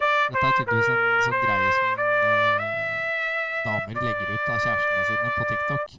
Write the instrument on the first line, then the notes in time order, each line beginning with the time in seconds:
trumpet
0.00 D5
0.33 C5
0.66 A#4
1.31 C5
1.97 D5
2.58 E5
3.95 D5